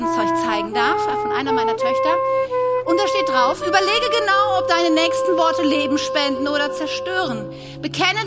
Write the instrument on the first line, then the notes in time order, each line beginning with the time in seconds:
saxophone
0.00 E4
0.70 G#4
1.44 A4
1.77 C5
2.48 B4
2.84 C5
3.59 D5
4.28 C5